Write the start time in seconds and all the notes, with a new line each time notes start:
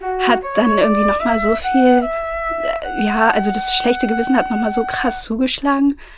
0.00 F#4
0.42 C#5
0.81 D5
1.19 E5
1.61 F#5
2.01 E5
2.82 F#5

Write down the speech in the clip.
hat dann irgendwie noch mal so viel, äh, ja, also das schlechte Gewissen hat noch mal so krass zugeschlagen,